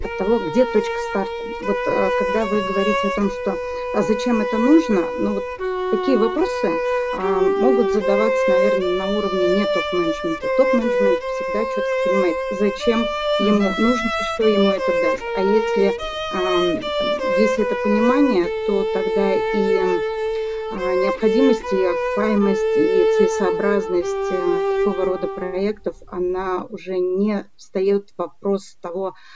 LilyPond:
\new Staff \with { instrumentName = "violin" } { \time 4/4 \tempo 4 = 75 ais'2 b'4 cis''4 | b'2. fis'4 | b'4 g'4 c''4 d''4~ | d''4 c''8 b'8 c''2 |
d''4 e''4 d''8 c''8 ais'4 | dis''4 d''8 c''8 b'4 a'4~ | a'2 c''8 a'8 b'4 | a'2 g'2 | }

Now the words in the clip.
от того, где точка старта. Вот а, когда вы говорите о том, что а зачем это нужно, ну, вот такие вопросы а, могут задаваться, наверное, на уровне не топ-менеджмента. Топ-менеджмент всегда четко понимает, зачем ему mm-hmm. нужно и что ему это даст. А если а, там, есть это понимание, то тогда и необходимость и окупаемость и целесообразность э, такого рода проектов, она уже не встает вопрос того,